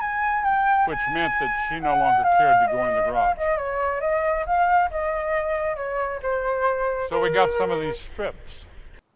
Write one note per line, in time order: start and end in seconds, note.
0.00 0.44 G#5
0.44 0.88 G5
0.90 1.79 G#5
1.80 2.23 F#5
2.23 2.67 F5
2.67 3.11 D#5
3.13 3.35 F5
3.37 3.57 D#5
3.57 4.00 C#5
4.00 4.45 D#5
4.46 4.90 F5
4.90 5.76 D#5
5.76 6.20 C#5
6.22 7.10 C5
7.10 7.99 A#4